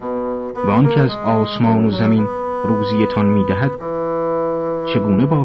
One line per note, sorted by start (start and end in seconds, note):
0.00 0.54 B2
0.54 0.81 B3
0.83 1.07 A#3
1.07 1.61 G#3
1.62 1.89 F#2
1.91 2.16 F#3
2.16 3.78 B3
3.79 5.41 E3